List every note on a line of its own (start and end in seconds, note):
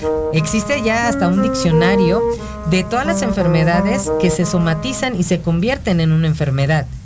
0.00 0.34 D#3
0.36 1.01 G#3
1.01 1.34 C#4
1.35 1.69 C4
1.69 2.36 A#3
2.36 3.03 G#3
3.03 3.36 G3
3.37 3.70 F3
3.70 4.03 G3
4.03 4.37 D#3
4.39 5.07 G#3